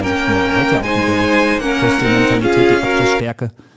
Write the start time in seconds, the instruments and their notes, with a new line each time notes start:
0.00 cello A#3, viola C#4, violin A#4 G5
0.80 cello G#3, viola D#4, violin C5 G#5
1.58 cello A#3, viola C#4, violin A#4 F#5
2.01 cello C4, viola D#4
2.39 cello C#4, viola F4, violin G#4 F5
2.82 viola F#4, violin A#4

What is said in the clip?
Also ich finde, er behält ja auch die Bälle. Plus die Mentalität, die Abschlussstärke.